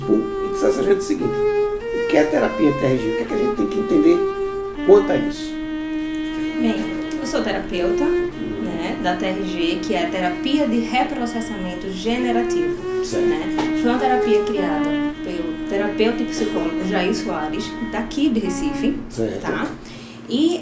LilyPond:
\new Staff \with { instrumentName = "viola" } { \time 4/4 \tempo 4 = 101 g'2 gis'4 ais'4 | c''4 ais'8 gis'8 g'2 | d'4 dis'2.~ | dis'4 f'4 dis'2~ |
dis'1~ | dis'8 f'4 fis'8 f'8 dis'4 gis'8~ | gis'8 d'4 dis'2~ dis'8~ | dis'2. cis'4 | }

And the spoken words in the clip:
público e dissesse a gente o seguinte. O que é terapia TRG? O que é que a gente tem que entender quanto a isso? Bem, eu sou terapeuta né, da TRG, que é a terapia de reprocessamento generativo. Certo. Né? Foi uma terapia criada pelo terapeuta e psicólogo Jair Soares, daqui de Recife. Certo. Tá? E